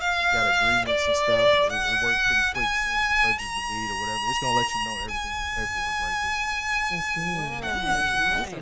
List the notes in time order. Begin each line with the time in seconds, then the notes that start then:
0.00 F5
0.86 D5
1.69 F#5
2.54 G#5
3.38 A#5
5.08 G#5
7.61 F#5